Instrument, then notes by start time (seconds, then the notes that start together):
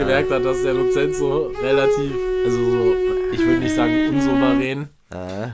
viola
0.01 F#4
1.54 G#4
2.09 F#4
3.37 E4
3.61 D#4
4.12 C#4